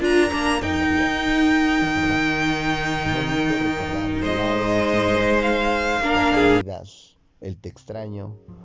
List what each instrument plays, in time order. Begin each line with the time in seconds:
0.00 cello D4, viola F4, violin A#4 A#5
0.31 cello A#3, viola D4
0.61 cello D#4, viola D#4, violin G5
1.81 cello D#3
4.21 cello G#3, violin C5 D#5
5.41 violin F5
5.99 cello A#3, viola D4, violin A#4
6.34 violin G#4